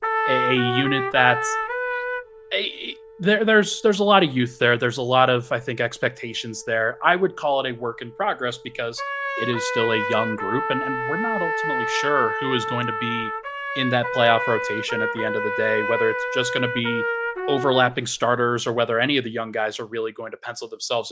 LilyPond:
\new Staff \with { instrumentName = "trumpet" } { \time 4/4 \tempo 4 = 107 a'4 fis'8 g'8 a'4 b'4 | a'1~ | a'1~ | a'1 |
cis''4 b'4. a'4.~ | a'1 | cis''4 b'4. ais'8 b'4~ | b'2 ais'4 fis'4 | }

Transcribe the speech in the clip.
a, a unit that's a, there, there's there's a lot of youth there. There's a lot of I think expectations there. I would call it a work in progress because it is still a young group, and and we're not ultimately sure who is going to be in that playoff rotation at the end of the day. Whether it's just going to be overlapping starters or whether any of the young guys are really going to pencil themselves